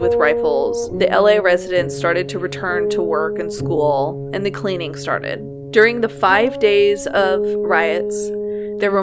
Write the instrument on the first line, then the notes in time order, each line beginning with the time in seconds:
tuba
0.00 A#3
0.91 F#3
1.76 C#3
2.67 G#3
3.59 C#3
6.28 C#4
7.16 G#3